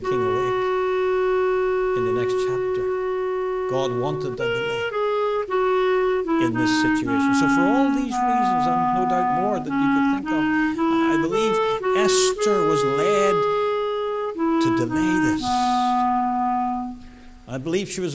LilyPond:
\new Staff \with { instrumentName = "clarinet" } { \time 4/4 \tempo 4 = 113 fis'1~ | fis'1~ | fis'16 ais'4 gis'4 fis'4. e'16~ | e'16 dis'4 cis'2 b8.~ |
b2~ b16 cis'4 dis'8.~ | dis'16 e'4 a'4 fis'4 gis'8.~ | gis'2. e'4 | dis'4 b2. | }